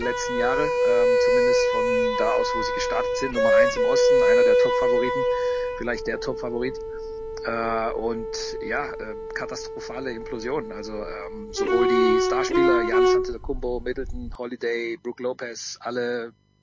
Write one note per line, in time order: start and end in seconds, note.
0.00 3.32 B4
3.34 3.75 C#5
3.75 5.83 B4
5.83 11.55 A4
11.55 11.66 G4
11.67 12.50 F#4
12.52 12.91 F4
12.91 13.32 F#4